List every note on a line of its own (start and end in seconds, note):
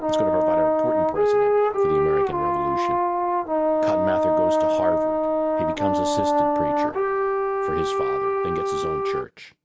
0.00 1.14 D#4
1.14 1.72 G#4
1.73 2.31 G4
2.31 3.46 F4
3.46 5.76 D#4
5.76 6.92 D4
6.94 9.24 G4